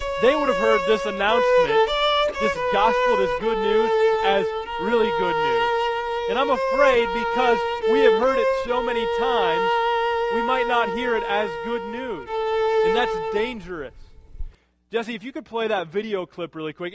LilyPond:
\new Staff \with { instrumentName = "violin" } { \time 4/4 \tempo 4 = 142 cis''2. b'4 | a'8 d''4 cis''8 b'2 | a'2. ais'4~ | ais'2.~ ais'8 c''8~ |
c''8 ais'2 a'4 c''8~ | c''8 ais'2.~ ais'8~ | ais'1~ | ais'4 a'2. | }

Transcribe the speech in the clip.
they would have heard this announcement, this gospel, this good news, as really good news. And I'm afraid because we have heard it so many times, we might not hear it as good news. And that's dangerous. Jesse, if you could play that video clip really quick.